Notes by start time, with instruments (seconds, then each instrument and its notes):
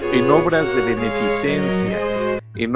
0.00 cello B3, viola F4, violin G#4 C#5
0.49 cello A#3, viola F#4, violin C#5 F#5
0.96 cello G#3, viola G#4, violin F5
1.43 cello F#3, viola A#4, violin D#5
1.89 cello G#3, viola G#4, violin C5
2.15 viola F#4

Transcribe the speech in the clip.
en obras de beneficencia, en